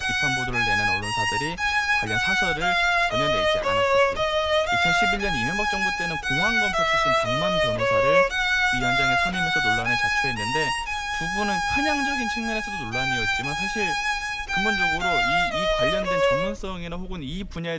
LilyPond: \new Staff \with { instrumentName = "violin" } { \time 4/4 \tempo 4 = 116 fis''4 gis''4 ais''4 gis''4 | fis''4 f''4 dis''4 cis''4 | dis''4 f''4 gis''2 | fis''4 e''4 dis''4 cis''4 |
fis''4 f''4 fis''4 gis''4 | ais''4 gis''2.~ | gis''4 g''4 gis''2 | g''4 f''4 dis''4 cis''4 | }